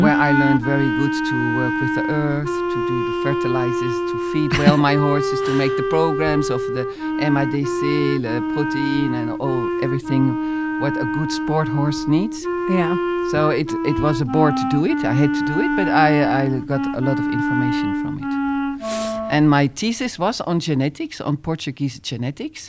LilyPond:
\new Staff \with { instrumentName = "clarinet" } { \time 4/4 \tempo 4 = 99 d'4 dis'2. | f'1 | g'2.~ g'8 dis'8~ | dis'8 f'4 dis'2 f'8~ |
f'8 dis'2.~ dis'8~ | dis'8 f'2 e'4 c'8~ | c'8 d'2. cis'8 | d'2 cis'4 a4 | }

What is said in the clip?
where I learned very good to work with the earth, to do the fertilizers, to feed well my horses, to make the programs of the MIDC, the protein, and all everything what a good sport horse needs. Yeah. So it it was a bore to do it. I had to do it, but I I got a lot of information from it. And my thesis was on genetics, on Portuguese genetics.